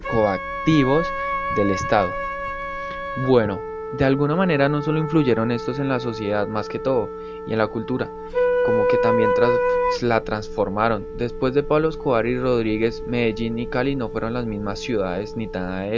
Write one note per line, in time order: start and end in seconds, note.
0.03 3.33 C#5
3.33 8.33 A4
8.33 9.97 B4
9.97 15.81 A4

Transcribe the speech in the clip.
coactivos del Estado. Bueno, de alguna manera no solo influyeron estos en la sociedad más que todo y en la cultura, como que también la transformaron. Después de Pablo Escobar y Rodríguez, Medellín y Cali no fueron las mismas ciudades ni nada de